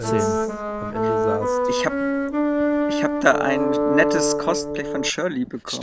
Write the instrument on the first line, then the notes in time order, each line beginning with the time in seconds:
bassoon
0.03 A3
0.47 G#3
0.93 A3
1.39 B3
1.85 C#4
2.31 D4
3.27 D3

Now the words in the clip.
Als, als am Ende saßt. Ich habe ich habe da ein nettes Cosplay von Shirley bekommen.